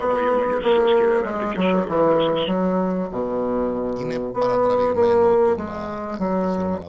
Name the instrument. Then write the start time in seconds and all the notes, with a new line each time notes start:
bassoon
0.00 B3
0.63 A#3
1.24 G#3
1.56 F#3
1.88 E3
2.47 F#3
3.11 B2
4.33 B3
4.95 A#3
5.56 G#3
6.19 F#3